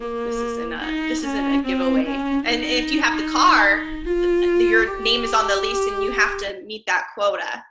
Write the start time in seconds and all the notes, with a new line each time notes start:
0.00 A#3
0.81 D#4
1.23 C#4
1.63 C4
2.05 C#4
2.43 D#4
4.05 F4
4.85 G4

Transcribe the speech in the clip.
This isn't a this isn't a giveaway. And if you have the car your name is on the lease and you have to meet that quota.